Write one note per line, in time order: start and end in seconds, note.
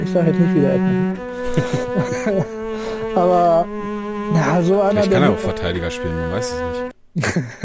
0.00 1.15 F#3
1.16 2.29 B3
2.29 3.45 A3
3.45 4.59 G#3
4.59 5.75 A3
5.77 6.91 B3